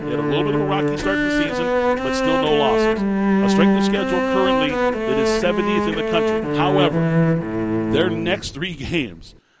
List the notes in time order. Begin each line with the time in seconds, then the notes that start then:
0.00 D3
1.02 D4
1.49 B3
1.97 C4
2.47 A3
2.96 G3
3.96 C4
4.69 B3
4.93 A3
5.43 G#3
5.94 A3
6.42 D3
6.91 E3
7.40 A2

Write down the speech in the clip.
They had a little bit of a rocky start to the season, but still no losses. A strength of schedule currently that is 70th in the country. However, their next three games